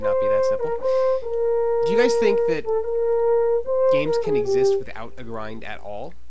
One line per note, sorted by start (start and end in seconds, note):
0.00 0.59 C5
0.59 0.79 A#4
0.81 1.21 C5
1.22 2.62 A#4
2.64 2.84 A4
2.84 3.64 A#4
3.64 4.05 C5
4.05 4.24 A#4
4.24 4.44 G#4
4.44 4.84 G4